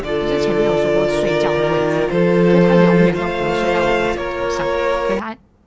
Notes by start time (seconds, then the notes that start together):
0.00 D3 F4 A4 D5
1.08 A#4
1.56 D#3
2.09 F3 A4 C5
3.13 A3 C5 F5
4.15 A#3 A#4 C#5